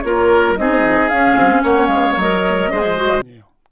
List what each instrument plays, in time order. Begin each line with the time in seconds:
0.00 bassoon A#3, clarinet F4, oboe A#4, flute C#5
0.56 bassoon C4, clarinet D#4, oboe G#4, flute D#5
1.08 bassoon C#4, clarinet C#4, flute F5
1.36 bassoon C4
1.62 bassoon A#3, oboe C#5, flute F#5
1.86 bassoon G#3, flute F5
2.16 bassoon F#3, clarinet A#4, flute D#5
2.71 bassoon G#3, clarinet G#4, oboe C5
2.96 clarinet F#4